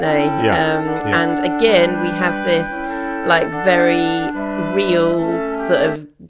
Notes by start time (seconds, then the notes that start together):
0.00 C#4 E4 A4 G5
0.84 D4 F#5
1.63 G3 B4 G5
2.68 C#4 E4
2.88 A4
3.49 D4 F#5
4.33 G3 B4 E5
5.17 A3 C#4 A4
5.58 G4